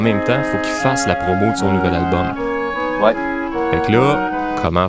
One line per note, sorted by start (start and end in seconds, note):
0.00 0.78 C4
0.00 0.79 D#4
0.00 1.57 G#4
0.00 0.77 D#5
0.77 1.56 C#4
0.77 2.72 C#4
0.77 1.55 F5
1.55 1.96 F#3
1.55 1.94 A#4
1.55 2.33 F#5
1.94 2.35 G#3
1.94 2.32 C5
2.35 2.73 A#3
2.35 3.12 C#5
2.35 3.52 G#5
2.72 3.11 B3
2.72 3.11 D#4
3.11 3.50 C#4
3.11 3.88 E4
3.11 3.50 G#4
3.50 3.91 A#3
3.50 3.89 C#5
3.50 4.67 F#5
3.88 4.30 F#3
3.88 4.66 D#4
3.88 4.31 A#4
4.31 4.67 G#3
4.31 4.67 B4